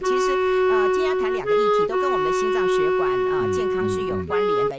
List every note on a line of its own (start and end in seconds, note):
0.01 1.43 F#4
1.43 1.88 G#4
1.88 4.24 F#4
4.27 4.71 G#4